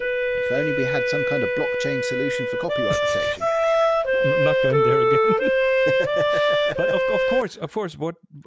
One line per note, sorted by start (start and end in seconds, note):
0.00 2.68 B4
2.68 3.35 D5
3.40 4.04 E5
4.04 4.71 C5
4.71 5.38 A4
5.38 6.05 C5
6.05 6.73 D5
6.75 7.42 C5